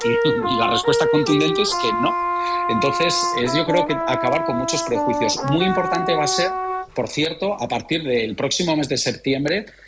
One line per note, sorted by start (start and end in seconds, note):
0.00 0.42 A#4
0.42 0.83 F4
0.83 1.26 A#4
1.26 1.69 G4
1.71 3.43 F4
3.45 3.66 E4
3.66 3.87 D4
3.87 4.92 E4
4.92 5.35 D4
5.40 5.59 C#4
5.59 6.88 F#4